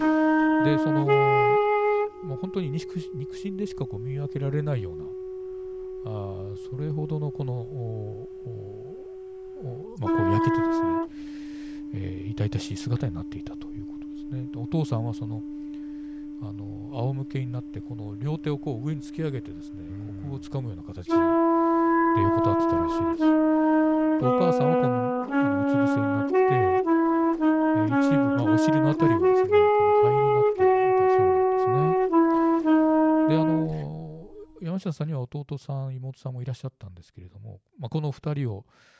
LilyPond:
\new Staff \with { instrumentName = "saxophone" } { \time 4/4 \tempo 4 = 57 dis'4 gis'4 fis'2~ | fis'1~ | fis'4. e'4 d'4.~ | d'1~ |
d'1 | e'2 dis'4 b4 | cis'4 fis'8 e'8 dis'8 cis'8 dis'8 e'16 fis'16 | gis'4 fis'4. e'8 dis'4 | }